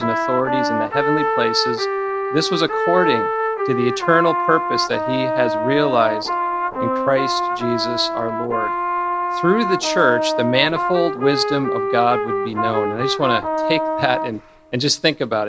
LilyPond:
\new Staff \with { instrumentName = "trombone" } { \time 4/4 \tempo 4 = 134 e'4 d'4 a'2 | g'2 a'2 | g'4 f'2 dis'4~ | dis'2 f'4 c'4 |
f'4 e'2 f'4~ | f'2 dis'2 | f'8 g'8 gis'4 g'4 gis'8 g'8 | f'8 gis'8 g'8 f'8 dis'2 | }